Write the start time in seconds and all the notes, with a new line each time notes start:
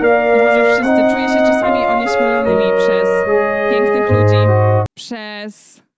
0.00 A#3 A#4 D5 F5
0.81 C4 D#4 D#5 F#5
1.61 C#4 F4 F5
2.05 G#4 C#5
2.44 F#3 A#4 D#5
3.25 G#3 G#4
4.06 G#2 C5
4.47 F#4